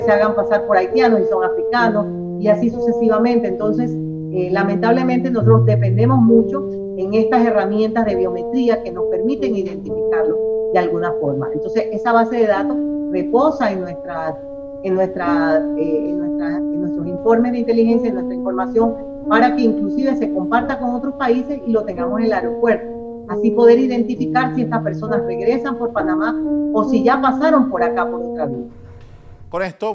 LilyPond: \new Staff \with { instrumentName = "tuba" } { \time 4/4 \tempo 4 = 67 ais4 a4 f4 ais4 | dis4 f4 ais,4 g4 | a4 ais4 a8 g8 a4~ | a2 d'4 cis'4~ |
cis'4 d'2 cis'4 | b4 cis'8 d'4. cis'4~ | cis'8 b8 ais4 gis4 dis4 | ais4 dis'8 d'8 c'4 ais4 | }